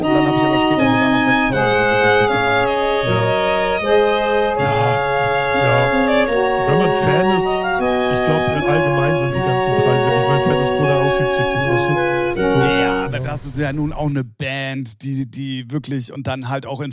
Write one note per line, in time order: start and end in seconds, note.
0.00 0.75 D#4
0.00 0.78 F#4
0.00 1.51 D#5
0.00 0.78 A#5
0.75 1.51 C4
0.75 1.52 D#4
0.75 1.52 G#5
1.51 2.29 G#3
1.51 3.04 G#4
1.51 2.27 C5
1.51 2.28 F#5
2.28 3.05 C#4
2.28 3.80 C#5
2.28 2.65 F5
2.65 4.55 D#5
3.05 3.80 F#3
3.05 3.81 A#4
3.80 4.56 G#3
3.80 6.28 G#4
3.80 4.55 C5
4.55 5.53 C#3
4.55 7.40 C#5
4.55 6.07 F5
5.53 5.91 C#4
5.91 6.27 C4
6.07 6.26 D5
6.27 6.64 A#3
6.27 8.56 F#4
6.27 7.79 A#5
6.64 7.02 G#3
7.04 7.78 F#3
7.44 7.62 D#5
7.62 7.80 F5
7.78 8.54 B3
7.78 8.56 D#5
7.78 9.31 G#5
8.55 9.31 C#4
8.55 9.31 F4
8.55 11.94 C#5
9.31 9.69 F#3
9.31 11.59 F#4
9.31 10.82 A#5
9.69 10.07 G#3
10.07 10.44 A#3
10.44 10.82 B3
10.82 11.57 C#4
10.82 12.34 G#5
11.57 12.33 C#3
11.57 12.36 F4
11.94 12.32 B4
12.34 13.12 F#3
12.34 13.12 C#4
12.34 13.10 A#4
12.34 13.12 F#5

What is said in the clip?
Und dann habe ich aber später sogar noch teurere gesehen, bin ich der Meinung. Ja. Ja, ja. Wenn man Fan ist, ich glaube, allgemein sind die ganzen Preise. Ich meine, Fettes hat auch 70 gekostet. So. Ja, aber Ja. das ist ja nun auch eine Band, die, die wirklich und dann halt auch in